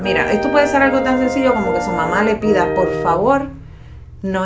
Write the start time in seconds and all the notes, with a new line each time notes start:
0.00 A#3 D#4 G4 G5
0.78 G#3 C5 F5
1.59 A#3 D4 A#4
2.00 G#4
2.40 D#3 A#3 G4 D#5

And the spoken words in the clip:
mira, esto puede ser algo tan sencillo como que su mamá le pida, por favor, no